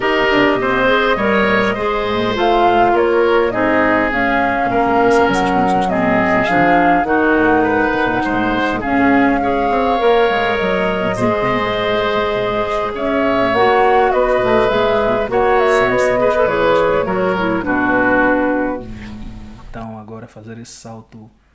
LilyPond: <<
  \new Staff \with { instrumentName = "flute" } { \time 4/4 \tempo 4 = 102 dis''1 | f''4 cis''4 dis''4 f''4~ | f''4 fis''4 dis''4 f''4 | fis''2. f''4~ |
f''2 dis''2~ | dis''2 e''4 fis''4 | dis''4 e''4 fis''8 e''8 dis''4 | cis''2 b'2 | }
  \new Staff \with { instrumentName = "oboe" } { \time 4/4 ais'4 c''4 cis''4 c''4~ | c''4 ais'4 gis'2 | ais'2 gis'2 | fis'4 b'4 c''4 gis'4 |
cis''2. c''4~ | c''2 cis''2 | b'2 cis''4. b'8~ | b'4 ais'4 fis'2 | }
  \new Staff \with { instrumentName = "clarinet" } { \time 4/4 g'4. gis'8 ais'4 gis'4 | f'2 dis'4 cis'4~ | cis'2 c'4 d'4 | dis'2. cis'4 |
gis'4 ais'2 gis'4~ | gis'2. fis'4~ | fis'4 gis'4 fis'4. gis'16 a'16 | gis'4 fis'8 e'8 d'2 | }
  \new Staff \with { instrumentName = "bassoon" } { \time 4/4 dis'8 d'8 c'4 g4 gis4 | a4 ais4 c'4 cis'4 | ais4 fis2 f4 | dis2 gis4 cis'4~ |
cis'8 c'8 ais8 gis8 fis4 gis4~ | gis2 cis'4 ais4 | b8 a8 gis4 ais4 b4 | e4 fis4 b,2 | }
>>